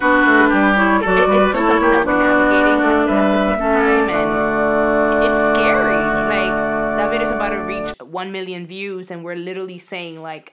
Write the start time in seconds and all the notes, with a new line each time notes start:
0.00 B3 D4 F#4 B4
0.25 A3
0.48 G3 G4
0.76 E4 C#5
1.00 F#3 F#4 A4 D5
1.26 G3 B4
1.52 A3 E4 A4 C#5
1.80 A#3 G4
2.03 B3 D4 F#4 D5
2.81 A3
3.06 G3 B4 E5
3.57 A3 C#4 A4
3.85 D5
4.07 D3 A3 F#4